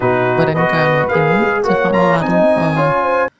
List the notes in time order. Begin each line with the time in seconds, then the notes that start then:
0.00 B2 D#4 F#4 B4
0.53 B3 F#4 B4 D#5
1.08 A#3 G#4 F5
1.40 G#3
1.63 A#3 F#4 C#5 F#5
1.92 F4 A#5
2.19 C4 D#4 D#5 G#5
2.75 C#4 F4 C#5
3.03 C5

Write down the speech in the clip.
Hvordan gør jeg noget andet til fremadrettet? Og